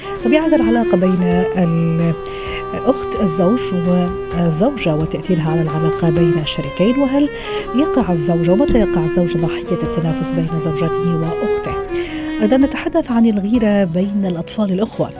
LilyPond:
\new Staff \with { instrumentName = "viola" } { \time 4/4 \tempo 4 = 149 g'8 f'8 e'4 f'8 g'8 a'4 | g'1~ | g'1~ | g'4 dis'8 f'8 g'4 f'4 |
c''2 ais'8 gis'8 g'4 | f'1 | ais4 c'4 g'2 | gis'4 g'8 f'8 dis'2 | }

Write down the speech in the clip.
طبيعة العلاقة بين أخت الزوج والزوجة وتأثيرها على العلاقة بين الشريكين وهل يقع الزوج ومتى يقع الزوج الزوج ضحية التنافس بين زوجته وأخته. أيضا نتحدث عن الغيرة بين الأطفال الأخوة.